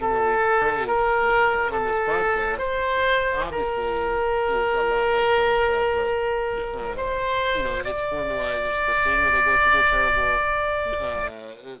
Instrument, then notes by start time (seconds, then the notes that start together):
oboe
0.00 A4
0.87 A#4
1.71 A4
2.58 C5
3.51 A#4
6.96 C5
7.84 D5